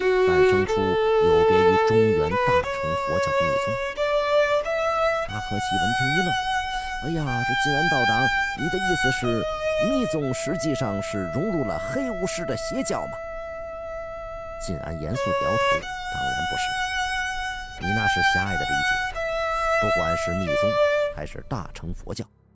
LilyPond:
\new Staff \with { instrumentName = "violin" } { \time 4/4 \tempo 4 = 91 fis'4 a'2~ a'8 b'8 | cis''2 d''4 e''4 | fis''2. g''4~ | g''4 fis''4 dis''4. e''8~ |
e''1~ | e''2. cis''4 | fis''2. g''4 | fis''4 e''2 d''4 | }